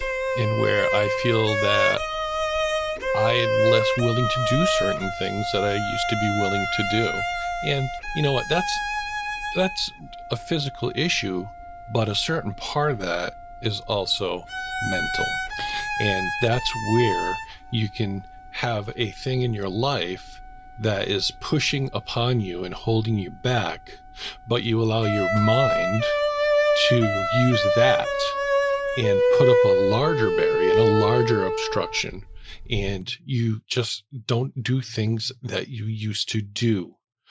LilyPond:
\new Staff \with { instrumentName = "violin" } { \time 4/4 \tempo 4 = 60 c''4. cis''8 dis''4 c''4 | dis''4 f''2. | gis''2 f''2~ | f''2~ f''8 fis''4 gis''8~ |
gis''8 a''4 fis''2~ fis''8~ | fis''1~ | fis''4 e''4 d''4 e''8 d''8 | cis''4 b'4 a'2 | }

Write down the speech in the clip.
in where I feel that I'm less willing to do certain things that I used to be willing to do. And you know what? That's that's a physical issue, but a certain part of that is also mental. And that's where you can have a thing in your life that is pushing upon you and holding you back, but you allow your mind to use that and put up a larger barrier and a larger obstruction. And you just don't do things that you used to do